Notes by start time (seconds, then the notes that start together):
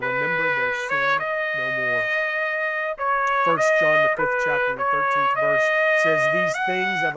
0.01 B4
0.89 C#5
1.19 D#5
2.98 C#5
3.56 D#5
4.17 B4
4.77 C#5
5.35 D#5
6.54 F#5